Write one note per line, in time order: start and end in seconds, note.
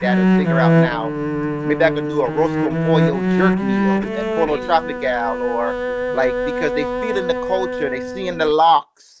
0.01 0.44 F#3
0.44 0.89 E3
0.90 2.24 D3
2.27 2.71 D#3
2.71 3.13 E3
3.13 3.57 F#3
3.57 4.02 G3
4.04 4.48 A3
4.48 8.51 B3